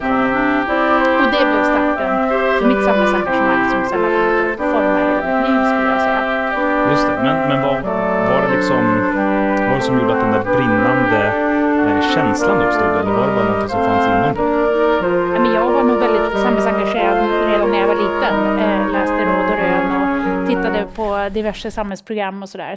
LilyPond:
<<
  \new Staff \with { instrumentName = "flute" } { \time 4/4 \tempo 4 = 92 e''4 d''8 c''8 d''4 e''4 | d''4 c''2 d''4 | e''2 d''4 e''4 | d''4 c''4 b'4 c''4 |
b'4 a'2 d''4 | dis''4 f''4 d''4 c''4 | d''4 dis''4 f''8 dis''8 cis''4 | dis''8 cis''8 c''4 cis''4 ais'4 | }
  \new Staff \with { instrumentName = "oboe" } { \time 4/4 g'2.~ g'8 c''8 | b'4 g'4 a'4 g'4~ | g'1 | a'2 g'4. fis'8 |
g'2 fis'4 f'4 | ais'4 c''4 ais'4. a'8 | ais'2 c''4 ais'4~ | ais'4 gis'2~ gis'8 fis'8 | }
  \new Staff \with { instrumentName = "clarinet" } { \time 4/4 c'8 d'8 e'4 d'4 c'8 g'8~ | g'8 f'8 e'4 f'4 d'4 | c'2 d'4 c'4 | a4 d'2 c'4 |
d'1 | g'4 c'4 d'8 dis'8 f'4~ | f'4 g'4 f'2 | dis'2 cis'2 | }
  \new Staff \with { instrumentName = "bassoon" } { \time 4/4 c4 c'4 b4 c'4 | g4 c4 a4 b4 | c'2 b4 c'4 | fis2 g4 a4 |
b8 c'8 d'4. c'8 ais8 a8 | g4 a4 ais4 f4 | ais8 a8 g4 a4 ais8 gis8 | g4 gis8 fis8 f8 cis8 fis4 | }
>>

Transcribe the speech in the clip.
ifrån då. Och det blev starten för mitt samhällsengagemang som sen har kommit att forma hela mitt liv skulle jag säga. Just det, men, men vad var det liksom, vad var det som gjorde att den där brinnande känslan uppstod? Eller var det bara någonting som fanns inom dig? Men Jag var nog väldigt samhällsengagerad redan när jag var liten. Eh, läste Råd och Rön och tittade på diverse samhällsprogram och sådär.